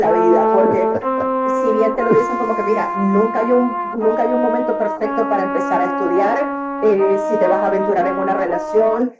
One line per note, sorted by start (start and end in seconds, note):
0.03 1.01 A3
1.01 1.97 C4
1.97 3.98 F4
4.00 5.00 D#4
5.00 6.98 C#4
6.98 7.98 D#4
7.99 8.49 C#4
8.51 9.01 D#4